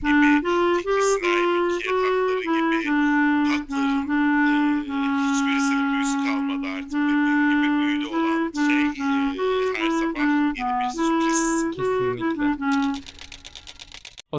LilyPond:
\new Staff \with { instrumentName = "clarinet" } { \time 4/4 \tempo 4 = 148 d'4 f'4 g'4 f'4~ | f'8 fis'4. e'4 d'4~ | d'4 cis'4 d'2 | cis'1~ |
cis'4 d'2. | e'4 d'4 cis'4 fis'4 | e'4 d'4 b4 e'4~ | e'4 fis'4 e'8 d'8 cis'4 | }